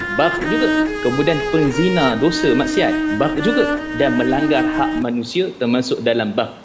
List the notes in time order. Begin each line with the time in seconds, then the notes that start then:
0.00 F4
0.44 D#4
0.86 G#4
1.71 A#4
2.11 D#4
3.38 D4
3.77 D#4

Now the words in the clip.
Bar juga kemudian penzina dosa maksiat. Bar juga dan melanggar hak manusia termasuk dalam bar.